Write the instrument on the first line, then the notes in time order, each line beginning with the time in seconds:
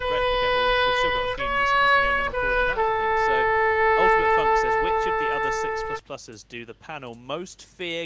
oboe
0.00 B4
1.37 C#5
2.32 B4
2.76 A4